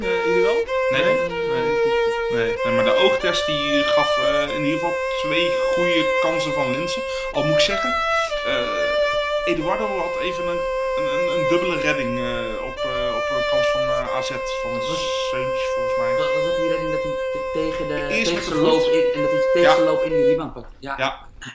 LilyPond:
\new Staff \with { instrumentName = "violin" } { \time 4/4 \tempo 4 = 94 ais'4 c''4 ais'2 | c''4 d''2 c''4~ | c''2.~ c''8 d''8 | e''4 d''2 c''4~ |
c''1 | d''2 c''2~ | c''1~ | c''4 b'4 c''4. b'8 | }